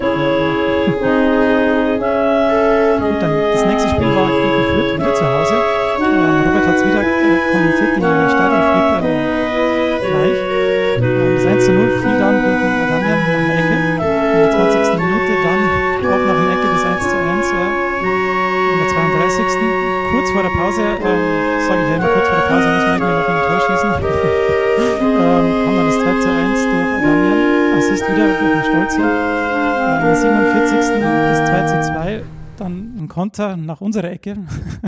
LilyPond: <<
  \new Staff \with { instrumentName = "clarinet" } { \time 4/4 \tempo 4 = 60 cis''4 dis''4 e''4 dis''4 | cis''4 e''4 fis''4 gis''4 | fis''8 e''8 dis''4 cis''4 b'4 | fis''4 gis''4 e''4 a''4 |
gis''2 ais''2~ | ais''4 gis''4 fis''4 f''4 | dis''2 gis''2 | g''4 f''2 g''4 | }
  \new Staff \with { instrumentName = "viola" } { \time 4/4 gis'2~ gis'8 a'8 gis'4~ | gis'4 cis''4. b'4. | cis''4 b'4. ais'8 fis'4 | b'2 a'8 b'8 cis''4 |
d''4 cis''2.~ | cis''4 c''4 cis''8 dis''8 cis''4 | ais'4 c''2 ais'4~ | ais'4 c''4 ais'2 | }
  \new Staff \with { instrumentName = "clarinet" } { \time 4/4 e'4 dis'4 cis'4. c'8 | e'4 gis'4 fis'4 e'8 dis'8 | cis'4 dis'8 e'8 fis'4 dis'4~ | dis'4 e'8 dis'8 cis'4 fis'4~ |
fis'4 f'4 fis'2~ | fis'8 f'8 dis'4 ais'4 gis'4 | g'4 gis'2 f'4 | dis'4. d'16 c'16 d'4 ais4 | }
  \new Staff \with { instrumentName = "tuba" } { \time 4/4 cis'4 c'4 cis'4 gis4 | cis4 cis'4 dis'4 e'4 | ais4 b4 fis4 b,4 | b4 e4 a8 gis8 fis4 |
b4 cis'4 fis2~ | fis4 gis4 ais8 c'8 cis'4~ | cis'4 c'2 d'4 | dis'4 gis4 ais4 dis4 | }
>>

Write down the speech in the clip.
Ja, genau. Gut, dann das nächste Spiel war gegen Fürth, wieder zu Hause. Ähm, Robert hat es wieder äh, kommentiert, die Startelf blieb äh, gleich. Ähm, das 1 zu 0 fiel dann durch einen Adamian nach einer Ecke in der 20. Minute, dann auch nach einer Ecke des 1 zu 1 äh, in der 32. Kurz vor der Pause, ähm, sage ich ja immer, kurz vor der Pause muss man irgendwie noch ein Tor schießen, ähm, kam dann das 2 zu 1 durch Adamian, Assist wieder durch einen Stolze. Äh, in der 47. das 2 zu 2, dann ein Konter nach unserer Ecke